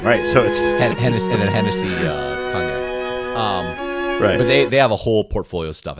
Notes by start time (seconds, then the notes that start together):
0.00 G#3 F4 B4 G#5
0.92 F#3 F#4 A#4 A#5
1.88 B3 D#5 F#5
2.81 G#5
3.76 C#4 F4 C#5
4.23 B4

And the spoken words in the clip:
Right. So it's Hen- Hennessy and then Hennessy uh, cognac. Um, right. But they they have a whole portfolio of stuff.